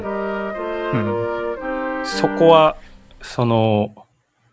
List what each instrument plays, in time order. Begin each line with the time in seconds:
0.00 bassoon G3, clarinet G4, oboe A#4, flute D#5
0.53 bassoon A3, clarinet F4, oboe C5
1.04 bassoon A#3, oboe A#4, flute D5
1.55 bassoon C4, clarinet D#4, oboe G4, flute C5
2.09 bassoon G3, clarinet D4, flute A#4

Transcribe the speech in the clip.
うん。そこは、その、